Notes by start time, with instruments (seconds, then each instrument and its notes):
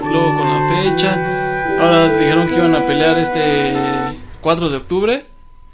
0.00 tuba D3, viola F#4, trumpet D5, flute A5
0.43 trumpet C5
0.83 tuba E3, trumpet B4, flute G5
1.23 tuba F#3
1.64 tuba G3, viola E4
2.06 tuba A3
2.49 tuba B3, flute F#5
3.32 viola D#4
3.73 trumpet A4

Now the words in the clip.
luego con la fecha ahora dijeron que iban a pelear este 4 de octubre